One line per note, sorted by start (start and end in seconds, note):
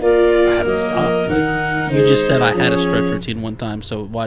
0.00 0.64 A#3
0.00 0.63 F4
0.00 1.93 A#4
0.00 0.65 D5
0.63 0.94 F#3
0.63 1.27 A#3
0.63 1.28 D#5
0.94 1.26 F3
1.27 1.91 D#3
1.27 2.55 D#4
1.27 1.89 F#5
1.89 2.53 G#3
1.89 3.21 G#4
1.89 2.53 C5
2.53 3.16 F3
2.53 3.18 C#4
2.53 3.20 C#5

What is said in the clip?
I haven't stopped. Like, You just said I had a stretch routine one time, so why